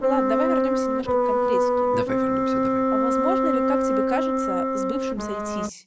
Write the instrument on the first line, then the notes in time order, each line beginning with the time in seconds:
bassoon
0.00 C4
1.05 B3
2.05 C4
5.17 G#3